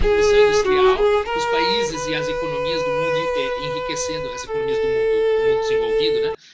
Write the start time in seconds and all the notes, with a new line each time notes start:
0.01 G#4
0.64 F#4
0.96 G#4
1.25 A#4
1.93 B4
4.46 A4